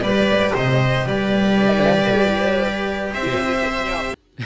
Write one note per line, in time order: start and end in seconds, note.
0.00 0.52 G3
0.00 4.14 G4
0.00 0.54 B4
0.00 0.54 D5
0.54 1.05 C3
0.54 1.05 C5
0.54 1.07 D#5
1.05 3.12 G3
1.05 3.12 B4
1.05 3.12 D5
3.12 4.14 C4
3.12 4.14 C5
3.12 4.14 E5